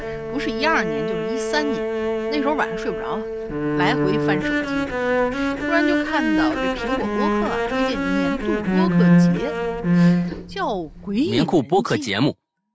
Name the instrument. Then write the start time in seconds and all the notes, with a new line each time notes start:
cello
0.00 A3
3.49 D3
4.41 D4
4.64 C#4
4.90 B3
5.32 C#4
5.60 D4
6.05 D#4
6.54 C4
6.77 A#3
6.87 C4
7.01 G#3
7.46 A#3
7.69 C4
7.92 C#4
8.40 G#3
8.66 F#3
8.88 F3
9.36 A#3
9.83 F3